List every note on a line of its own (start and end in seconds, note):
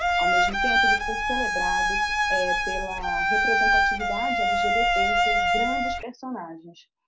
0.00 0.50 F5
0.52 1.00 G5
1.00 3.00 G#5
3.02 3.99 G5
3.99 5.99 F5